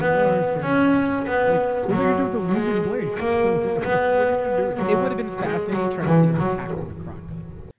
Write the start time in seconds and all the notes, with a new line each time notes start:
0.00 B3
0.62 C#4
1.27 B3
1.91 F#3
2.54 G#3
3.19 A#3
3.84 B3
4.79 F#3
5.44 G#3
5.73 F#3
6.05 E3
6.39 F#3